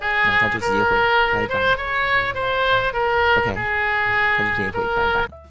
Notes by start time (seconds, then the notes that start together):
0.00 G#4
0.61 A#4
1.49 C5
1.77 C#5
2.34 C5
2.93 A#4
3.55 G#4
4.74 A#4